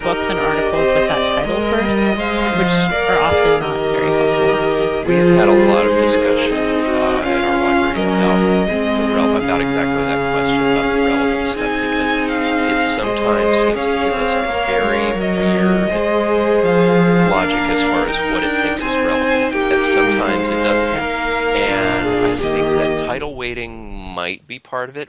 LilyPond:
<<
  \new Staff \with { instrumentName = "violin" } { \time 4/4 \tempo 4 = 83 dis''2. f''4~ | f''4 dis''2 c''4~ | c''4 dis''4 f''4 dis''4~ | dis''4 f''2. |
gis''4 f''4 dis''4 f''4~ | f''4 dis''2 f''4~ | f''4 g''4 gis''4 g''4 | f''2. dis''4 | }
  \new Staff \with { instrumentName = "violin" } { \time 4/4 ais'4 c''8 d''8 dis''2 | d''4 ais'2 gis'4~ | gis'4. fis'8 f'4 ais'4 | gis'1~ |
gis'2 c''4 cis''4~ | cis''2 c''2 | ais'2 c''4 g'4 | c''4 ais'4. gis'8 g'4 | }
  \new Staff \with { instrumentName = "viola" } { \time 4/4 g'2 ais'4 c''4 | ais'8 gis'8 g'2 f'4 | dis'2 cis'2 | c'4 cis'2. |
dis'2 gis'2 | ais'2 gis'2 | d'4 dis'2.~ | dis'2 d'4 ais4 | }
  \new Staff \with { instrumentName = "cello" } { \time 4/4 dis'8 d'8 c'4 gis8 g8 gis8 f8 | ais4 dis2 f8 g8 | gis8 ais8 c'4 cis'4 fis4 | gis4 cis2 cis'4 |
c'2 gis4 cis'8 c'8 | ais8 gis8 fis4 gis4 f4 | ais4 dis'8 d'8 c'4 ais4 | gis4 ais4 ais,4 dis4 | }
>>